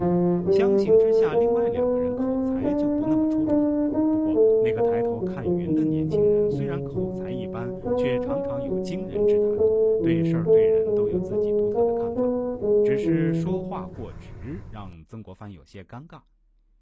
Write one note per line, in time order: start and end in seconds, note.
0.00 0.43 F3
0.45 0.86 G3
0.86 1.30 A3
1.32 1.74 A#3
1.74 2.17 B3
2.17 2.61 C4
2.63 3.01 D4
3.01 3.45 D#4
3.47 3.90 D4
3.93 4.34 D#4
4.34 4.77 A3
4.77 5.20 A#3
5.20 5.41 F#3
5.44 5.64 F3
5.64 6.08 D#3
6.11 6.51 G#3
6.51 6.94 C#3
6.94 7.81 F#3
7.85 8.26 B3
8.26 8.68 C#4
8.68 9.12 F#3
9.13 9.57 G#3
9.57 10.00 A3
10.00 10.43 E3
10.45 10.85 A3
10.85 11.07 G#3
11.11 11.30 F#3
11.30 11.74 G#3
11.74 12.15 A#3
12.15 12.59 B3
12.61 13.03 G#3
13.03 13.46 E3
13.46 13.90 F#3